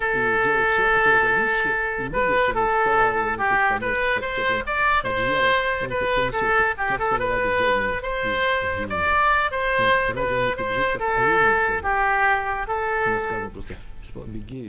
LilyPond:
\new Staff \with { instrumentName = "oboe" } { \time 4/4 \tempo 4 = 142 a'1~ | a'4 b'4 a'2 | g'4 b'4 c''4 d''4 | c''2 b'4 a'4 |
g'8 a'8 b'2 c''4~ | c''4 d''4. c''4. | b'4 c''4 a'2 | g'2 a'2 | }